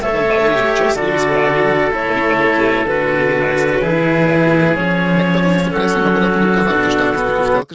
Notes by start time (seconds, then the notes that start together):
0.00 A3 A4 C#5 E5
0.50 G4
0.94 D3 F#4 A4 D5
1.90 A3 E4 C#5
2.85 D3 F#4 B4
3.80 E3 E4 G#4
4.75 F3 C#4 C#5
5.71 F#3 F#4 A4
6.67 B2 D4
7.15 B3